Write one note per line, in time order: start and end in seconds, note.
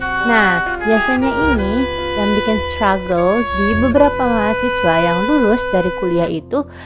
0.00 0.77 F#4
0.79 1.19 G#4
1.21 1.57 A#4
1.57 3.15 B4
3.16 3.94 C#5
3.94 6.31 B4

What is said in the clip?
Nah, biasanya ini yang bikin struggle di beberapa mahasiswa yang lulus dari kuliah itu